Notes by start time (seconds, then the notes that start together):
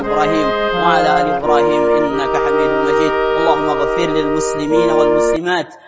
0.00 G#3 G#4 C5 D#5
0.71 F3 F5
1.42 A#3 F4 A#4 D5
2.07 D#3 G4 D#5
4.68 A#3 F4 D5